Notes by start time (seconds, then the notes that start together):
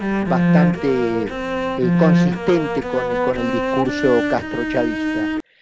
0.00 G3
0.26 F3
0.74 A#3
1.29 C4
1.81 F3
2.34 A#3
2.82 B3
3.36 C4
3.86 D4
4.40 D#4